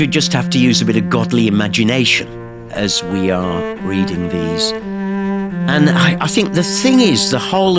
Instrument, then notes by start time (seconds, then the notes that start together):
cello
0.00 F3
2.04 A#2
2.77 A#3
3.41 A3
3.79 G3
4.14 A3
4.81 G3
5.50 F3
6.18 G3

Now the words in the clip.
we just have to use a bit of godly imagination as we are reading these. And I, I, think the thing is, the whole